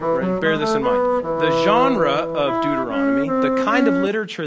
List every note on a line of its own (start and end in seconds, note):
0.00 0.20 E3
0.20 0.41 F#3
0.42 0.60 G#3
0.60 0.80 A3
0.81 1.22 B3
1.22 2.44 E3
2.45 2.86 E4
2.89 3.26 C#4
3.26 3.66 C4
3.66 4.07 C#4